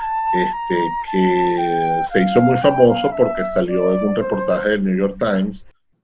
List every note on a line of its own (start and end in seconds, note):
0.00 0.52 A5
0.52 1.04 A#5
1.06 1.57 A5
1.57 2.09 G5
2.09 2.61 F5
2.61 2.87 G5
2.89 3.11 F5
3.11 3.63 E5
3.67 4.19 D5
4.19 4.71 C5